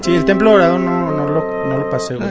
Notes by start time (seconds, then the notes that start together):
0.00 C4 G4 E5
1.05 F#3 A4 D#5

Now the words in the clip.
Sí, el templo dorado no, no, lo, no lo pasé, güey.